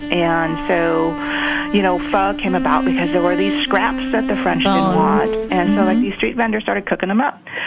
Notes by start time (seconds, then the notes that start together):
0.00 D4
2.44 C4
3.03 D4
3.66 C4
4.90 A3
5.49 D4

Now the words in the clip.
And so, you know, pho came about because there were these scraps that the French didn't want. Bones. And so, like, these street vendors started cooking them up.